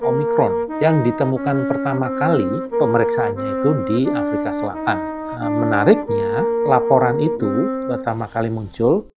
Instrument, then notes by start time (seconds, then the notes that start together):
bassoon
0.00 A#3
0.67 D#4
1.33 C#4
2.01 C4
2.70 A#3
3.34 C4
4.02 D4
4.73 D#4
5.39 D4
6.06 A#3
7.39 C4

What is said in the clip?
Omicron, yang ditemukan pertama kali pemeriksaannya itu di Afrika Selatan. Eh, Menariknya, laporan itu pertama kali muncul